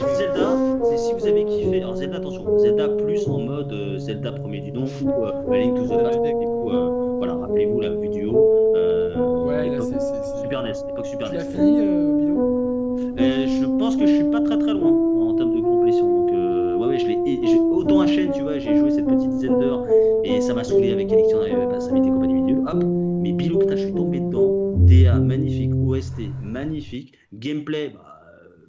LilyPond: \new Staff \with { instrumentName = "tuba" } { \time 4/4 \tempo 4 = 74 cis'8 c'8 ais8 gis8 fis4 gis4 | cis2~ cis16 cis'8 b8 ais8.~ | ais16 b4 gis4 a4 b8.~ | b16 cis'2 d'4 b8.~ |
b16 c'4 d'4 e'4 f'8.~ | f'4. e'8 d'8 cis'8 d'8 c'8 | b8 a8 b8 g8 a8 b8 c'4 | f4 g8 f8 g8 f,8 c4 | }